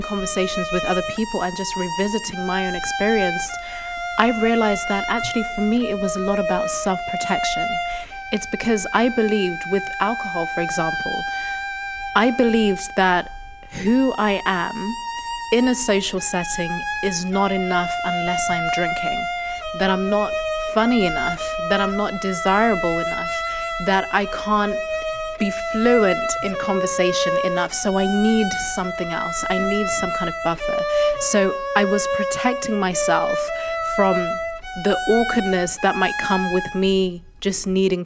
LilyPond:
\new Staff \with { instrumentName = "violin" } { \time 4/4 \tempo 4 = 52 dis''4 ais''4 g''4 f''4~ | f''4 dis''4 f''4 g''4~ | g''1 | ais''2 gis''4 f''4~ |
f''4 dis''4 f''8 dis''8 e''4~ | e''4 dis''4 e''4 cis''4 | fis''4 e''4. d''8 cis''4~ | cis''8 d''8 e''4 fis''4 gis''4 | }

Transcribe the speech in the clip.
conversations with other people and just revisiting my own experience, I realized that actually for me, it was a lot about self protection. It's because I believed with alcohol, for example, I believed that who I am in a social setting is not enough unless I'm drinking, that I'm not funny enough, that I'm not desirable enough, that I can't be fluent in conversation enough. So I need something else. I need some kind of buffer. So I was protecting myself from the awkwardness that might come with me just needing